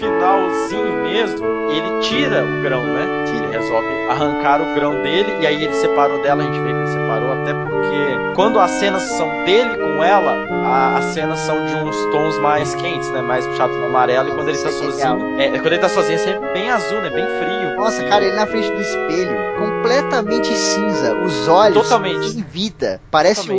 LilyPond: <<
  \new Staff \with { instrumentName = "trumpet" } { \time 4/4 \tempo 4 = 86 a'4 b'4 cis''4 d''4~ | d''4 e''4 fis''4 e''4~ | e''4 d''2 ais'4 | fis''4 f''4 dis''4 f''4 |
g''4 c''4 cis''2~ | cis''4. dis''2 e''8~ | e''8 fis''4 dis''4 e''4 dis''8 | cis''4 dis''4 b'4 ais'4 | }
  \new Staff \with { instrumentName = "clarinet" } { \time 4/4 e'2. fis'4 | a'2. b'4 | a'2. ais'4 | c''4 ais'2 gis'4 |
ais'4 gis'2.~ | gis'2~ gis'8 c''4 cis''8~ | cis''4. b'2~ b'8~ | b'4 ais'4. gis'4 g'8 | }
  \new Staff \with { instrumentName = "saxophone" } { \time 4/4 cis'4 b4 a2 | fis'4 e'4 d'2 | cis'4 fis'2 d'4 | dis'4 d'4 dis'4 d'4 |
dis'2 f'2~ | f'4. dis'4 gis'4.~ | gis'8 fis'2 e'8 fis'8 gis'8~ | gis'4 dis'2. | }
  \new Staff \with { instrumentName = "tuba" } { \time 4/4 a4 gis4 a4 d4 | d'4 cis'4 d'4 g4 | a4 d2 g4 | c'4 ais4 g4 f4 |
dis4 gis4 cis2~ | cis8 cis'4 c'4 gis4 cis'8~ | cis'8 ais4 b8 ais8 gis4 fis8 | f4 g4 gis4 dis4 | }
>>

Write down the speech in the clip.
finalzinho mesmo, ele tira o grão, né? Ele resolve arrancar o grão dele e aí ele separou dela, a gente vê que ele separou, até porque quando as cenas são dele com ela, a- as cenas são de uns tons mais quentes, né? Mais puxados pro amarelo, e quando ele tá é sozinho. É, quando ele tá sozinho é sempre bem azul, né? Bem frio. Nossa, E- cara, ele na frente do espelho, completamente cinza, os olhos Totalmente. sem vida. Parece Totalmente.